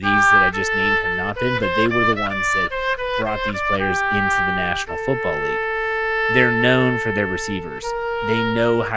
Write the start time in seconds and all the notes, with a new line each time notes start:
0.02 G4
0.52 A4
1.36 B4
1.61 C5
1.89 D5
2.15 E5
2.29 D5
2.70 C5
2.97 B4
3.25 C5
3.53 D5
3.78 G4
4.87 A4
7.82 A#4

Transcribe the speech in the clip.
these that I just named have not been, but they were the ones that brought these players into the National Football League. They're known for their receivers. They know how